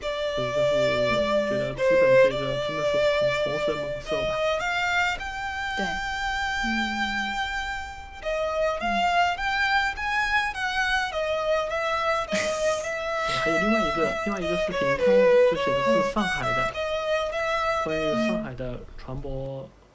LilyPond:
\new Staff \with { instrumentName = "violin" } { \time 4/4 \tempo 4 = 104 d''2. c''4 | d''2. dis''4 | f''4 g''2.~ | g''2~ g''16 dis''4 f''8.~ |
f''16 g''4 gis''4 fis''4 dis''8.~ | dis''16 e''4 dis''4 e''4.~ e''16~ | e''4 dis''8 cis''8 b'4 cis''4 | fis''8 e''8 dis''4 e''4 dis''4 | }